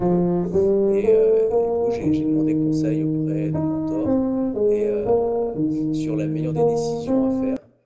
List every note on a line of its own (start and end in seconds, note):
0.00 0.49 F3
0.52 1.03 G3
1.03 1.50 A3
1.50 2.00 A#3
2.02 3.53 D#3
3.53 4.04 D#4
4.05 4.54 C4
4.54 5.04 G#3
5.05 5.54 A#3
5.54 6.55 D#3
6.55 7.06 A#3
7.06 7.57 C4